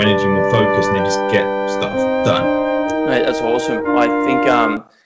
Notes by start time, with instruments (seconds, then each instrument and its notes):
0.00 tuba G3, trombone D4, horn B4, trumpet D5
0.97 trumpet G5
1.90 tuba C4, trombone D#4, horn C5
2.40 tuba D4
2.86 tuba D#4, horn A#4
3.83 tuba D4, trombone F4, trumpet F5